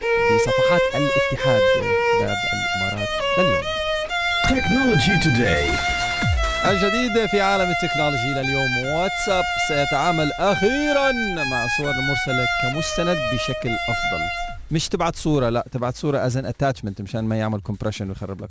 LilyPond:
\new Staff \with { instrumentName = "violin" } { \time 4/4 \tempo 4 = 132 ais'4 c''4 cis''4 c''4 | ais'4 f''4. dis''8 cis''4 | dis''4 f''4 g''2 | f''2 e''4. f''8~ |
f''2~ f''8 g''4 f''8~ | f''2. g''4~ | g''4 gis''4 fis''4 f''4 | dis''2 f''2 | }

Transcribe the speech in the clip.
بصفحات الاتحاد باب الإمارات لليوم Technology Today. الجديد في عالم ال technology لليوم واتساب سيتعامل أخيرا مع الصور المرسلة كمستند بشكل أفضل مش تبعت صورة لا تبعت صورة as an attachment مشان ما يعمل compression ويخرب لك